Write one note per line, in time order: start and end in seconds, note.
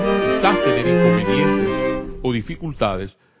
0.00 0.21 G3
0.00 0.20 A#3
0.00 0.42 G4
0.00 0.42 D#5
0.24 0.44 A3
0.24 0.42 C4
0.42 0.84 A#3
0.42 0.61 D4
0.42 0.61 F4
0.42 0.82 D5
0.61 0.81 D#4
0.61 0.81 G4
0.81 1.24 F3
0.81 1.01 F4
0.81 1.23 G#4
0.81 1.21 C5
1.04 1.24 D#4
1.21 1.64 G3
1.21 1.64 D4
1.21 2.05 G4
1.21 1.61 B4
1.64 2.06 C3
1.64 2.05 D#4
1.64 2.06 C5